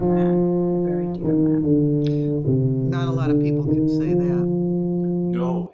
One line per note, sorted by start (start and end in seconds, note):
0.00 1.20 F3
1.23 1.63 D#3
1.63 2.44 D3
2.46 3.23 C3
3.23 3.64 D3
3.66 4.05 D#3
4.05 5.66 F3